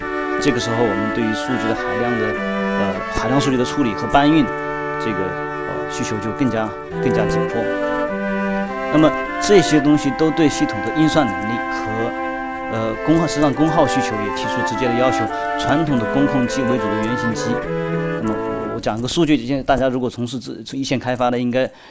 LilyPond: <<
  \new Staff \with { instrumentName = "flute" } { \time 4/4 \tempo 4 = 102 d''4 e''4 fis''2 | e''2 d''2~ | d''2.~ d''8. g'16~ | g'8. d''2 e''4 f''16~ |
f''8. g''2.~ g''16~ | g''2 e''4 g''4 | e''16 a''4 g''8. f''4 e''8 d''8 | c''4 b'8 c''16 d''16 b'4 a'4 | }
  \new Staff \with { instrumentName = "trumpet" } { \time 4/4 a'2. d''4~ | d''4 cis''4 a'2~ | a'2.~ a'8. g'16~ | g'4~ g'16 a'8 b'4 c''4~ c''16~ |
c''16 b'8 c''2.~ c''16~ | c''2. d''4 | c''8 d''8 e''4 a'4 b'4~ | b'8 a'4 gis'16 fis'16 gis'4 e'4 | }
  \new Staff \with { instrumentName = "cello" } { \time 4/4 fis'4 e'4 d'8 e'8 fis'4 | b'4 a'8 g'8 fis'2~ | fis'2.~ fis'8. b16~ | b16 c'8 d'4 g'2 f'16~ |
f'8. e'2.~ e'16~ | e'2 a'4 g'4~ | g'8 f'8 e'4 d'4 b4 | c'8 e'8 f'8 b8 e'8 d'8 cis'4 | }
  \new Staff \with { instrumentName = "cello" } { \time 4/4 d'4 cis'4 d'8 cis'8 b8 a8 | g4 a4 d2~ | d2.~ d8. e16~ | e8. b4 g4 c'4 d'16~ |
d'8. c'2.~ c'16~ | c'2. b4 | c'4 cis'4 d'4 gis4 | a4 d4 e4 a,4 | }
>>